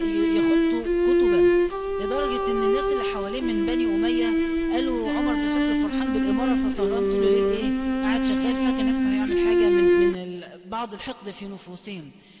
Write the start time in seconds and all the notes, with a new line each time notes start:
0.00 E4
0.85 F4
1.70 G4
3.41 E4
5.05 D4
5.89 C4
6.77 G3
7.60 C4
9.28 F4